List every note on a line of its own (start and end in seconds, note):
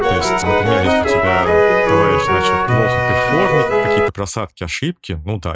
0.00 0.22 A#3
0.00 0.20 F#4
0.00 0.22 C#5
0.00 1.04 F#5
0.20 0.43 F#3
0.20 0.41 E4
0.20 0.43 A#4
0.45 0.63 G#3
0.45 0.64 D#4
0.45 0.65 B4
0.63 0.82 A#3
0.63 0.84 C#4
0.63 0.84 C#5
0.82 1.03 C4
0.82 1.06 D#4
0.82 1.02 D#5
1.02 1.46 C#4
1.02 1.24 E4
1.02 1.23 G#4
1.02 1.45 E5
1.24 1.43 F#4
1.24 1.46 A#4
1.43 1.67 G#3
1.43 2.25 G#4
1.43 2.24 B4
1.43 1.86 D#5
1.67 1.85 F#3
1.85 2.06 E3
1.85 2.67 C#5
2.06 2.26 C#3
2.24 2.66 F#3
2.24 3.69 F#4
2.24 2.65 A#4
2.66 3.27 B2
2.66 4.08 B4
2.66 3.69 D#5
3.27 3.47 B3
3.50 3.69 A#3
3.69 4.08 G#3
3.69 4.08 G#4
3.69 4.08 E5